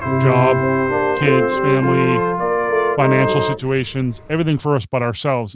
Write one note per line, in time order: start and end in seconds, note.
0.00 0.60 C3
0.00 0.88 E4
0.00 1.21 G4
0.00 2.38 C5
0.60 0.89 C4
0.88 1.20 A#3
0.88 1.18 D4
1.19 1.50 A3
1.19 1.79 C4
1.19 1.51 F4
1.51 1.81 G3
1.51 1.80 G4
1.80 2.39 F3
1.80 2.99 F4
1.80 2.40 A4
2.39 2.68 A#3
2.39 3.00 A#4
2.39 2.98 D5
2.68 2.97 A3
2.97 3.27 G3
2.97 3.58 D#4
2.97 3.61 A4
2.97 3.58 C5
3.27 3.56 F#3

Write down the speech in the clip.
job, kids, family, financial situations, everything first, but ourselves.